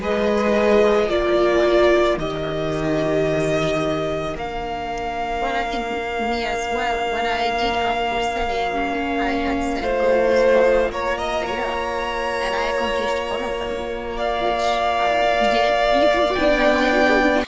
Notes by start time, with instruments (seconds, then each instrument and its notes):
0.00 cello G#3, viola G#4, violin B4 D#5
1.08 cello A#3, viola F4, violin A#4 D5
2.17 cello D#3, viola G4, violin D#5
4.35 cello A#3, viola D4, violin F5
8.73 viola C#4
9.81 cello A3, viola F4, violin C5
10.89 cello A#3, violin C#5 A#5
11.18 violin D#5
11.46 violin C#5
14.16 violin D5 F5
16.34 cello B3, viola D4, violin G5